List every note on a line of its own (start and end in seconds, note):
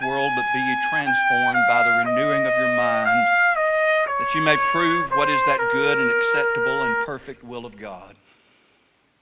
0.00 1.02 G#5
1.04 1.53 G5
1.53 2.04 F5
2.05 3.05 D#5
3.05 3.55 F5
3.55 4.06 D#5
4.06 5.08 C#5
5.10 5.58 C5
5.58 7.10 A#4